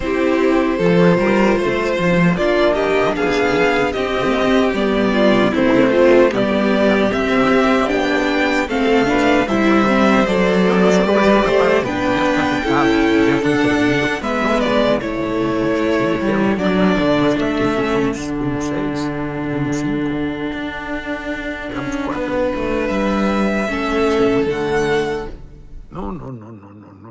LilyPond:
<<
  \new Staff \with { instrumentName = "violin" } { \time 4/4 \tempo 4 = 76 c''2. d''8 dis''8 | f''4 dis''4 d''4 c''4 | d''4 e''4 g''4 f''4 | e''4 d''2 g''4~ |
g''4 fis''4 e''8 d''8 cis''4~ | cis''4 d''4 e''4 fis''4~ | fis''1~ | fis''4 e''2 fis''4 | }
  \new Staff \with { instrumentName = "violin" } { \time 4/4 g'4 a'8 ais'8 c''4 f'8 g'8 | gis'4 g'4. f'8 e'8 c'8 | g'2. a'8 b'8 | c''2 b'8 c''8 b'4 |
a'2 b'4 a'4~ | a'1~ | a'1 | b'2 a'2 | }
  \new Staff \with { instrumentName = "viola" } { \time 4/4 e'4 f'2 d'4~ | d'4 c'4 b4 c'8 f'8 | b4 c'4 d'4 c'8 d'8 | e'8 c'8 a'4 g'4 d'4 |
e'4 d'4 b4 e'4~ | e'4 d'4. cis'8 d'4~ | d'1~ | d'2 cis'4 a4 | }
  \new Staff \with { instrumentName = "cello" } { \time 4/4 c'4 f8 g8 a8 f8 ais4 | b4 c'4 g4 a4 | g4 c'4 b4 a4 | g4 fis4 g8 a8 b4 |
cis'4 d'4 gis4 a4~ | a8 g8 fis8 d8 a4 d4~ | d2 d'4. cis'8 | b8 a8 g4 a4 d4 | }
>>